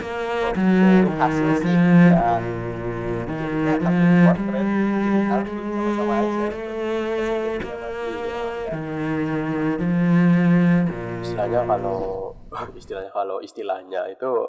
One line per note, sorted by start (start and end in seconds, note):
0.00 0.55 A#3
0.56 1.06 F#3
1.06 1.61 D#3
1.63 2.18 F3
2.19 3.27 A#2
3.27 3.80 D#3
3.80 4.35 F3
4.36 5.45 G3
5.45 6.51 G#3
6.51 7.60 A3
7.63 8.71 A#3
8.71 9.78 D#3
9.78 10.87 F3
10.89 11.99 A#2